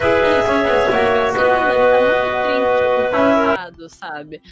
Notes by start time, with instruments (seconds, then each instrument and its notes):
0.00 double bass E4, trombone G#4, clarinet B4 E5
0.23 double bass D#4
0.46 double bass C#4, clarinet C#5
0.64 double bass B3
0.91 double bass A#3, trombone F#4
1.35 double bass B3, clarinet B4 D#5
3.12 double bass C#4, trombone E4, clarinet E5
3.36 clarinet A#4